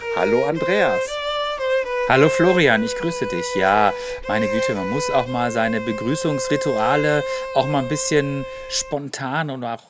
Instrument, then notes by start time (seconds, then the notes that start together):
violin
0.00 A#4
0.55 C5
1.07 D5
1.58 C5
1.83 B4
2.09 C5
2.62 B4
4.23 C5
4.74 B4
5.26 C5